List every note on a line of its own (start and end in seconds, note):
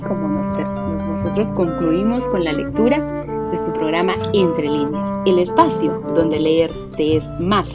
0.00 1.63 G3
1.63 2.17 C4
2.17 2.43 B3
2.43 2.70 C#4
2.72 3.25 D4
3.25 4.33 A3
4.33 4.61 B3
4.64 4.90 A3
4.90 5.44 G3
5.44 5.99 A3
6.00 6.54 D3